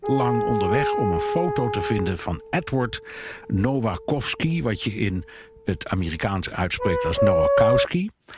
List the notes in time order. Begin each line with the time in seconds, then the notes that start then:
0.03 G#4
2.15 A4
6.78 B4
7.15 C#5